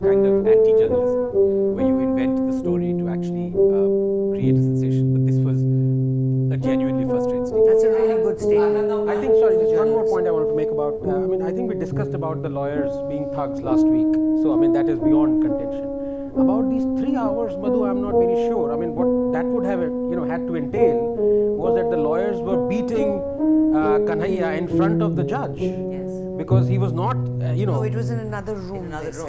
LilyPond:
\new Staff \with { instrumentName = "tuba" } { \time 4/4 \tempo 4 = 68 g8 a8 b8 g8 c'4 f4 | g4 c2~ c8 c'8 | b8 a4 gis4 a4.~ | a8 fis4 cis4 cis'4 dis'8~ |
dis'8 e'8 dis'8 cis'4 c'4 cis'8 | b8 ais4 b2 ais8 | gis8 ais4 b8 cis'8 dis'8 gis8 fis8 | e8 cis8 fis4 b,2 | }